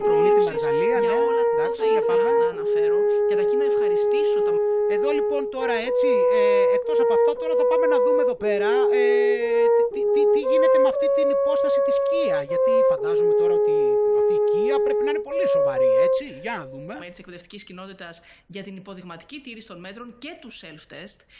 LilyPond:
\new Staff \with { instrumentName = "horn" } { \time 4/4 \tempo 4 = 118 gis'4 ais'2~ ais'8 a'8 | ais'4 gis'2.~ | gis'2. ais'8 b'8~ | b'4. ais'4 b'4.~ |
b'8 gis'2 ais'4 gis'8~ | gis'8 c''4 cis''2~ cis''8~ | cis''8 c''4 gis'2~ gis'8~ | gis'2 cis''4 c''4 | }